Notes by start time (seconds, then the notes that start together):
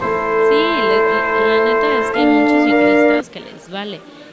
0.00 A3 E4 A4 C5
2.13 D4 F5
2.69 A#4 D5